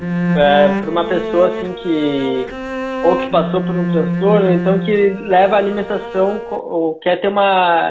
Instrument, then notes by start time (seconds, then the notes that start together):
cello
0.00 F3
0.42 G3
0.83 A3
1.65 A#3
2.50 C4
3.30 F3
4.95 A#3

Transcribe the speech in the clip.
Uh, é, Para uma pessoa assim que ou que passou por um transtorno, então que leva a alimentação ou quer ter uma